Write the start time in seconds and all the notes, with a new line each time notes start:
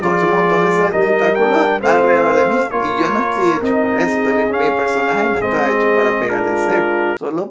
0.00 F3 F4 G#4 D5
0.91 G3 D#4 A#4 D#5
1.35 D4 G5
1.79 A3 C4 C5 F5
2.70 A#3 F4 A#4 C#5
3.61 C4 D#4 D#5
4.03 G#4
4.47 C#4 F5
5.40 G#3 C4 D#5
6.28 D4 F4 A#4